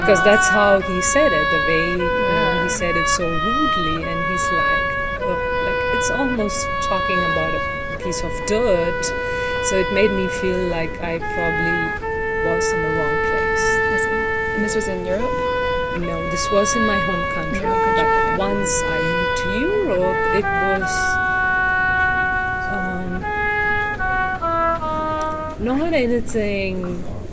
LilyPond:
\new Staff \with { instrumentName = "oboe" } { \time 4/4 \tempo 4 = 75 fis'4 cis''4. b'4 cis''8 | dis''4 cis''4. b'4. | cis''2 b'2~ | b'2 gis'4 a'4~ |
a'2. b'4 | cis''2 a'4 b'4~ | b'4 a'8 g'8 fis'2~ | fis'4 gis'4 fis'8 e'8 dis'4 | }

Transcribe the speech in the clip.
Because else. that's how he said it, the way you know, he said it so rudely, and he's like, like it's almost talking about a piece of dirt. So it made me feel like I probably was in the wrong place. I see. And this was in Europe? No, this was in my home country. Home country but okay. once I moved to Europe, it was um, not anything